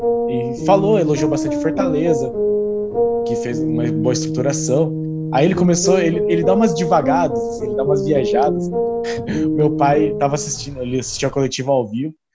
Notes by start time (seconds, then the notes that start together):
0.00 A#3
0.57 D#3
1.15 D#4
1.46 D4
1.76 C4
2.05 A#3
2.32 G#3
2.94 A#3
3.50 D#3
5.55 F3
5.83 G3
6.12 G#3
6.43 A#3
7.02 C4
7.29 A#3
7.59 G#3
7.85 G3
8.15 G#3
8.44 F3
8.71 A#3
9.31 D#3
9.93 G#3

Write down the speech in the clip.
e falou, elogiou bastante Fortaleza, que fez uma boa estruturação. Aí ele começou, ele, ele dá umas devagadas, assim, ele dá umas viajadas. Meu pai estava assistindo, ele assistiu a coletiva ao vivo,